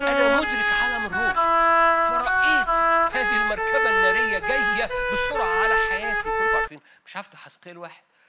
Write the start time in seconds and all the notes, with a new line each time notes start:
0.00 C#4
0.41 G#4
1.11 F#4
1.34 E4
2.24 F#4
2.66 E4
3.11 G#4
3.56 A4
4.41 G#4
4.89 B4
5.33 A4
6.01 G#4
6.24 A4